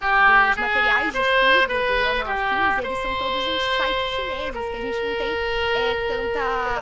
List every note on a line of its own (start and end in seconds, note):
0.01 0.56 G4
0.56 1.12 G#4
1.13 1.68 C5
1.68 2.25 B4
2.25 2.81 G4
2.83 4.53 C5
4.54 6.79 A#4